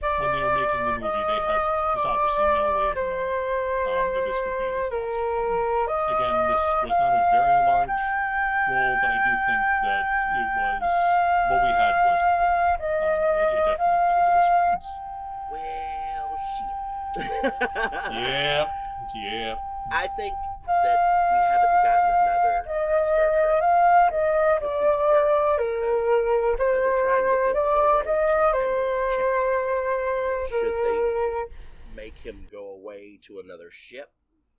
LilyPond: \new Staff \with { instrumentName = "flute" } { \time 4/4 \tempo 4 = 61 d''4 dis''4 d''4 c''4~ | c''4 ais'4 dis''4 f''4 | g''2. f''4~ | f''4 dis''4 f''4 g''4~ |
g''1~ | g''4 f''2 dis''4 | f''8 dis''8 d''4 ais'4 c''4 | d''8 dis''8 c''2 ais'4 | }